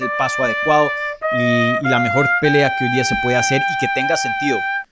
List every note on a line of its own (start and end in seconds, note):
0.00 1.18 D5
1.21 1.82 D#5
1.83 2.43 F5
2.43 4.85 G5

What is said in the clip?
el paso adecuado y la mejor pelea que hoy día se puede hacer y que tenga sentido